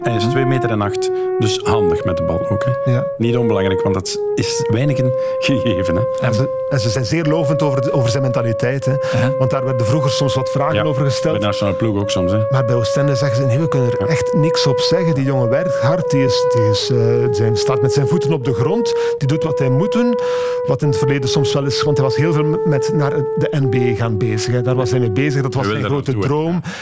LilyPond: \new Staff \with { instrumentName = "horn" } { \time 4/4 \tempo 4 = 75 f'4 fis'4 gis'8 cis''4. | ais'4 gis'8 ais'8 c''2~ | c''4 cis''2 c''4~ | c''2. cis''4~ |
cis''4 b'2 cis''4 | b'4 gis'2 ais'4 | b'2 a'8 gis'8 a'4~ | a'4. g'8 fis'2 | }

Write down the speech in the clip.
Hij is 2 meter en 8, dus handig met de bal ook. Hè. Ja. Niet onbelangrijk, want dat is weinigen gegeven. Hè. En ze, en ze zijn zeer lovend over, de- over zijn mentaliteit. Hè? Want daar werden vroeger soms wat vragen Ja, over Bij gesteld. de nationale ploeg ook soms. Hè. Maar bij Oostende zeggen ze, nee, we kunnen er echt niks op zeggen. Die jongen werkt hard, die, is, die is, eh, zijn, staat met zijn voeten op de grond. Die doet wat hij moet doen. Wat in het verleden soms wel is, want hij was heel veel met naar de NBA gaan bezig. Hè. Daar was hij mee bezig, dat was Hij zijn grote droom.